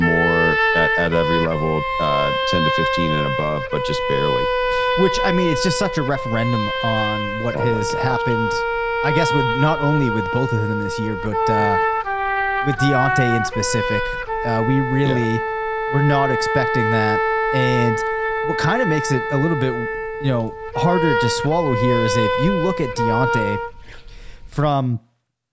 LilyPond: \new Staff \with { instrumentName = "oboe" } { \time 4/4 \tempo 4 = 81 a'4. b'8 c''2~ | c''4 b'2.~ | b'16 c''2 ais'4.~ ais'16~ | ais'2.~ ais'16 a'8.~ |
a'16 g'4 fis'4 b'4 a'8.~ | a'1~ | a'1 | ais'4 b'2 ais'4 | }